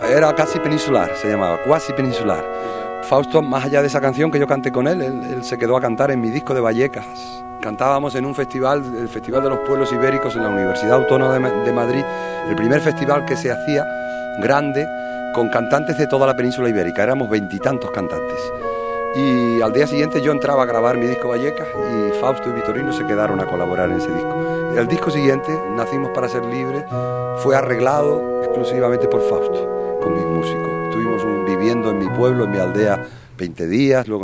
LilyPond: <<
  \new Staff \with { instrumentName = "trumpet" } { \time 4/4 \tempo 4 = 58 e''2. dis''4~ | dis''1~ | dis''4 e''4 fis''4 gis''4~ | gis''4 fis''2.~ |
fis''4 dis''4 cis''4 dis''4~ | dis''4. e''8 fis''2 | cis''2 dis''2~ | dis''4 cis''2 b'4 | }
  \new Staff \with { instrumentName = "horn" } { \time 4/4 b'4 cis''2 b'4~ | b'1~ | b'4 gis'4 b'2~ | b'8 cis''8 dis''2.~ |
dis''4 b'4 cis''4 b'4~ | b'2~ b'8 ais'8 b'4 | ais'2 b'4 fis'4 | gis'2 fis'8 e'8 dis'4 | }
  \new Staff \with { instrumentName = "trombone" } { \time 4/4 gis'2 fis'2~ | fis'1~ | fis'4 e'4 dis'4 e'4~ | e'4 fis'2.~ |
fis'1~ | fis'4 gis'4 fis'2~ | fis'2. b4~ | b2 ais4 fis4 | }
  \new Staff \with { instrumentName = "tuba" } { \time 4/4 e'8 dis'8 cis'4 ais4 b4~ | b1~ | b4 cis'4 b8 a8 gis8 fis8 | e4 b2.~ |
b2 ais4 b4 | ais4 gis4 dis8 cis8 dis8 e8 | fis2 b,4 b8 ais8 | gis8 fis8 e4 fis4 b,4 | }
>>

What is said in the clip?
era casi peninsular, se llamaba, cuasi peninsular. Fausto, más allá de esa canción que yo canté con él, él, él se quedó a cantar en mi disco de Vallecas. Cantábamos en un festival, el Festival de los Pueblos Ibéricos en la Universidad Autónoma de, Ma- de Madrid, el primer festival que se hacía grande con cantantes de toda la península ibérica. Éramos veintitantos cantantes. Y al día siguiente yo entraba a grabar mi disco Vallecas y Fausto y Vitorino se quedaron a colaborar en ese disco. El disco siguiente, Nacimos para ser libres, fue arreglado exclusivamente por Fausto, con mis músicos. Estuvimos viviendo en mi pueblo, en mi aldea, 20 días, luego